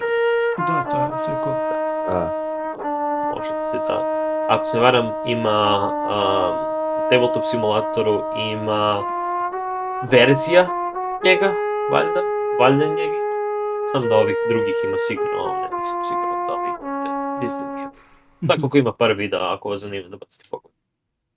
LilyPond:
\new Staff \with { instrumentName = "trombone" } { \time 4/4 \tempo 4 = 107 ais'4 f'8 d'8 dis'2~ | dis'4 d'4 dis'2~ | dis'2 d'4 dis'4~ | dis'1 |
f'4 fis'4 dis'4 f'8 fis'8 | gis'1~ | gis'4 ais'2 gis'8 fis'8 | f'2 cis'2 | }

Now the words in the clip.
Da, to je, to je cool. A, možete da, ako se ne varam, ima um, tabletop simulatoru ima verzija njega, valjda, valjda njega sam da ovih drugih ima sigurno, ali ne, nisam siguran da li de, Disney je. Tako ako ima par videa, ako vas zanima da bacite pogled.